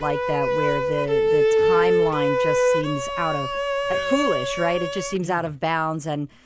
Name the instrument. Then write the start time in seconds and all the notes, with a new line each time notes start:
violin
0.00 B4
1.07 A4
2.12 B4
2.83 C#5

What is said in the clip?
like that, where the the mm-hmm. timeline just seems out of uh, foolish, right? It just seems out of bounds and